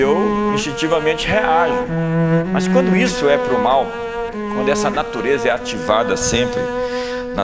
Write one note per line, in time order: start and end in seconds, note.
0.03 0.62 G#3
0.62 1.24 A#3
1.25 1.87 B3
1.87 2.45 E3
2.45 3.06 F#3
3.09 3.71 B3
3.71 4.32 A#3
4.32 4.94 G#3
4.96 5.57 A#3
5.57 7.42 B3